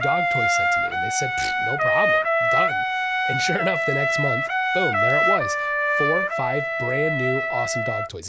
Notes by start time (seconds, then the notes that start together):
0.00 F5
0.90 F#5
1.78 D#5
2.24 E5
2.68 F#5
3.58 E5
4.49 F#5
4.93 E5
5.39 D5
6.30 E5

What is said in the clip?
dog toys sent to me? And they said, no problem, done. And sure enough, the next month, boom, there it was. Four, five brand new, awesome dog toys.